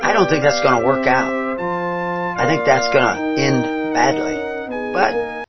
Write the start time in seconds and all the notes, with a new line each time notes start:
0.00 B3 G4 D5 G5
0.40 F5
0.78 C4 C5 E5
1.56 F3 F4 A5
2.35 A#3 D5 F5
3.12 D#4 A#4 G5
3.90 F#5
4.30 C#4
4.67 B3 G#4 G#5
5.08 A#3 A#4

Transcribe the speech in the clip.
I don't think that's going to work out. I think that's going to end badly. But